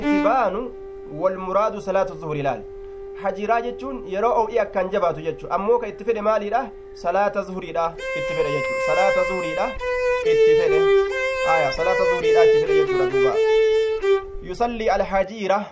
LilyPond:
\new Staff \with { instrumentName = "violin" } { \time 4/4 \tempo 4 = 135 d'4 g'2.~ | g'1~ | g'1~ | g'1~ |
g'2 c''2~ | c''2 b'4 a'4 | g'4 c''4. b'4 a'8~ | a'8 g'8 fis'8 g'8 a'4. g'8 | }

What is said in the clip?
itti baanu walmuraadu salaatu zuhuri ilaali hajiraa jechuun yeroo o'i akkaan jabaatu jechu ammoo ka itti fedhe maaliidha salaata zuhuriidha itti fedhe jechu salaata zuhuriidha itti fedhe aya salaata zuhuriidha itti fedhe jechuudha duuba yusallii alhajiira